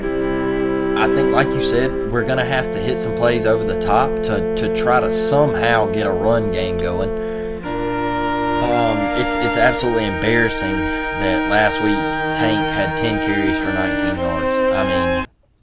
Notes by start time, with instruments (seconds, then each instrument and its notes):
0.00 cello C3, viola G3, violin E4 C5
2.16 cello F3, viola A3, violin F4
7.63 cello A#2, viola D4, violin A#4
8.71 cello A#3, violin A#4 F5
9.82 viola D#4, cello D#4, violin G5
11.99 cello D#3
13.08 cello D#4
13.65 cello D4
14.15 cello C4, violin C5
14.73 violin G#5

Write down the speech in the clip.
I think, like you said, we're going to have to hit some plays over the top to to try to somehow get a run game going. Um, it's it's absolutely embarrassing that last week Tank had ten carries for 19 yards. I mean,